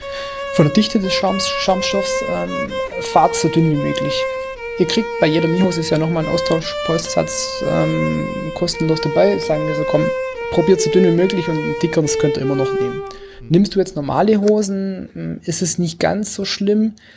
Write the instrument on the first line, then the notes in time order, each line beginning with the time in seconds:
violin
0.00 C#5
1.03 C5
1.27 C#5
1.67 C5
2.47 C#5
2.69 C5
2.91 A#4
3.73 C5
4.56 A#4
6.19 C5
6.61 D5
7.03 C5
8.72 A#4
9.52 C5
10.34 A#4
10.76 A4
11.17 A#4
12.04 A4
12.41 G4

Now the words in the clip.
von der Dichte des Schaums, Schaumstoffs, ähm, fahrt so dünn wie möglich. Ihr kriegt bei jeder Mi-Hose ist ja nochmal ein Austauschpolstersatz ähm, kostenlos dabei. Sagen wir so, komm, probiert so dünn wie möglich und einen dickeren, könnt ihr immer noch nehmen. Mhm. Nimmst du jetzt normale Hosen, hm, ist es nicht ganz so schlimm.